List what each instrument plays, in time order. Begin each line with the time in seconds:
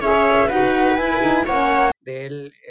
0.00 cello C#4, saxophone G#4, viola C#5, flute E5
0.47 cello D#4, saxophone F#4, viola B4, flute F#5
0.96 cello E4, saxophone E4, flute G#5
1.20 saxophone D#4
1.45 cello A#3, saxophone C#4, viola C#5, flute F#5